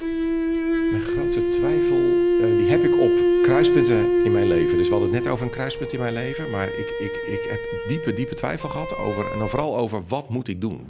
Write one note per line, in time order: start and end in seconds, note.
0.00 1.06 E4
1.06 5.35 F4
5.35 8.57 A#4
8.59 9.63 C5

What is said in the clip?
Mijn grootste twijfel, eh, die heb ik op kruispunten in mijn leven. Dus we hadden het net over een kruispunt in mijn leven. Maar ik, ik, ik heb diepe, diepe twijfel gehad over... en dan vooral over wat moet ik doen?